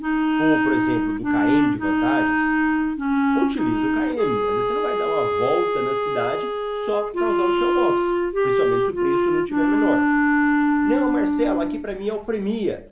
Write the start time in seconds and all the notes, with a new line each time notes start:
0.00 D#4
1.21 D4
1.77 D#4
2.96 C#4
3.54 D#4
4.15 G#4
7.14 F4
8.32 G4
8.93 F4
9.48 D4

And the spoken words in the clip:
for, por exemplo, do KM de vantagens, utilize o KM. Às vezes você não vai dar uma volta na cidade só para usar o Shellbox, principalmente se o preço não tiver menor. Não, Marcelo, aqui para mim é o Premia.